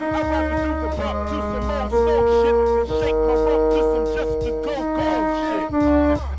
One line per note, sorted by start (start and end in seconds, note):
0.00 0.95 D#4
0.98 1.90 G#3
1.90 2.85 A#3
2.87 4.77 D#3
4.77 5.71 D#4
5.71 6.18 D4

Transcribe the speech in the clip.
I'd rather do the bump to some old soul shit than shake my rump to some just to go go shit. Uh.